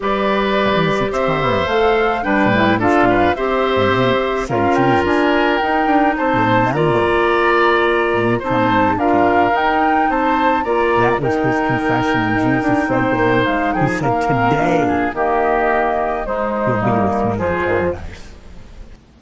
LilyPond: <<
  \new Staff \with { instrumentName = "flute" } { \time 4/4 \tempo 4 = 107 d''2 e''4 f''4 | g''4 f''4 e''2 | f''8 g''8 gis''4 g''4 a''4 | ais''2. a''4 |
f''4 g''4 a''4 ais''4 | g''1 | f''8 g''16 gis''16 f''2 dis''4~ | dis''4 c''4 ais'4 c''4 | }
  \new Staff \with { instrumentName = "oboe" } { \time 4/4 b'2 c''2 | b'4 a'8 b'8 c''2 | ais'2. c''4 | d''2. c''4 |
ais'2 c''4 d''4 | ais'2. c''4~ | c''8 gis'8 ais'4. gis'8 g'4~ | g'4 dis'2 gis'4 | }
  \new Staff \with { instrumentName = "clarinet" } { \time 4/4 g'2. a'4 | d'8 e'8 f'4 g'2 | f'2 dis'2 | f'2. dis'4 |
f'4 dis'2 f'4 | dis'1~ | dis'4. c'8 d'4 ais4~ | ais4 gis4 ais4 f'4 | }
  \new Staff \with { instrumentName = "bassoon" } { \time 4/4 g2 c'8 b8 a4 | g4 d'4 c'2 | cis'4 d'4 dis'8 d'8 c'4 | ais2. c'4 |
d'4 dis'4 c'4 ais4 | dis2 dis'8 d'8 c'8 ais8 | gis8 f8 ais4 ais,4 dis4~ | dis4 gis4 g4 f8 dis16 f16 | }
>>